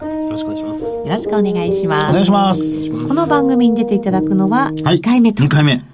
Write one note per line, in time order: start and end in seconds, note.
0.00 0.81 D#4
0.81 1.23 A#3
1.24 1.66 G#3
1.66 2.07 G3
2.08 2.49 F3
2.49 3.26 D#3
3.26 4.08 A#3
4.10 4.92 D#3